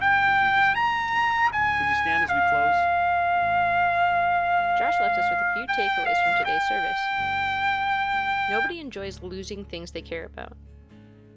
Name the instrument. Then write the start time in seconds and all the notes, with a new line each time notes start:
trumpet
0.00 G5
0.75 A#5
1.52 G#5
2.28 F5
5.68 G5
6.06 F5
6.44 G5